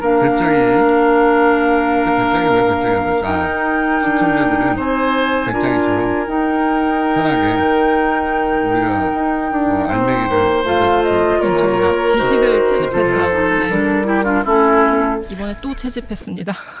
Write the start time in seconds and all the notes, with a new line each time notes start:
0.00 A#3 D4 A#4 F5
3.24 D#4 G5
4.00 D4
4.76 C4 C5 G#5
5.51 D4 F4 A#4
6.27 D#4 G5
7.59 D#3
9.13 D#4
9.51 D4
9.88 C4 C5
10.29 A#3
10.63 A3 F4 F5
11.03 D#5
11.39 A#3 A#4 C#5
12.16 D#3 F#4 C5
12.90 F3 F4 A4
13.31 D#4
13.69 G3 D4 A#4
14.04 E4 G4
14.24 D4 F4
14.44 A3 C#4 E4 A4